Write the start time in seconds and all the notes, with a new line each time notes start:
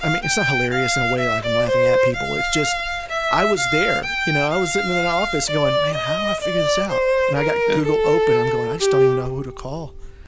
0.00 F5
0.22 G5
0.71 F5
1.17 E5
1.43 D5
1.67 C5
2.13 F5
3.09 E5
3.55 F5
4.02 G5
4.50 F5
5.47 D5
5.92 D#5
6.40 D5
6.88 C5
7.35 A#4
7.84 A4
8.78 G4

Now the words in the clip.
I mean, it's not hilarious in a way like I'm laughing at people. It's just I was there. You know, I was sitting in an office going, man, how do I figure this out? And I got yeah. Google open. I'm going, I just don't even know who to call.